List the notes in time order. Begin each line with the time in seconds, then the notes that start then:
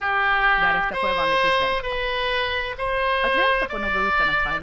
0.00 G4
0.92 C5
1.82 B4
2.77 C5
3.68 D5